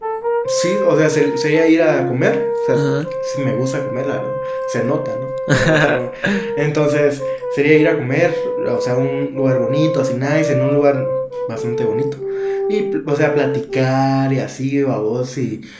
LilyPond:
\new Staff \with { instrumentName = "horn" } { \time 4/4 \tempo 4 = 138 a'8 ais'8 c''4. ais'4 a'8 | f'4 ais'2 c''4~ | c''1~ | c''2~ c''8 ais'4 d''8~ |
d''8 c''8 b'8 a'4 b'4.~ | b'4. c''2 d''8~ | d''4 c''4 b'8 a'4. | g'2 a'4. g'8 | }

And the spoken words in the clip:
sí, o sea, sería ir a comer. O sea, si me gusta comer, se nota, ¿no? Entonces, sería ir a comer, o sea, un lugar bonito, así nice, en un lugar bastante bonito. Y, o sea, platicar y así, babos, y,